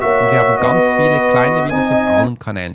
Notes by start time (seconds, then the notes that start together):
0.00 A#3 F#4 C#5 E5
0.57 B3 B4 D#5
1.69 C4 D#4 D#5 G#5